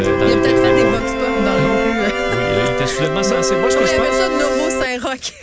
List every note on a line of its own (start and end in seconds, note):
0.00 0.97 C3
0.00 0.97 E4
0.00 0.99 G4
0.00 0.98 C5
0.97 1.95 A3
0.97 1.94 C4
0.97 1.96 C5
0.97 2.93 F5
1.95 2.92 B3
1.95 4.86 G4
1.95 2.93 D5
2.93 4.86 C4
2.93 4.86 C5
2.93 4.86 E5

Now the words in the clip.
dans Il a peut-être fait des vox pop dans les rues. Oui, là, il était soudainement censé. Moi, ce que je pense, ça, Novo Saint-Roch?